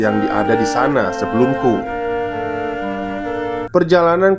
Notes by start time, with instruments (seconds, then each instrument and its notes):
0.00 bassoon C4, cello D#4, clarinet A#4, flute G5
0.46 bassoon A#3, cello D4
0.92 bassoon A3, cello C4, clarinet C5, flute F5
1.82 bassoon A#3, clarinet A#4
1.89 cello D4
2.30 bassoon A3
2.80 bassoon G3
3.22 bassoon A#3, clarinet A4